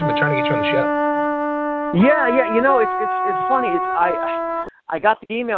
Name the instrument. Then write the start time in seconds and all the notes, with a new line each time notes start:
trombone
0.00 D4
2.00 E4
2.67 F#4
4.00 E4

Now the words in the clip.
I've been trying to get you on the show. Yeah, yeah. You know, it's it's it's funny. It's I I got the email.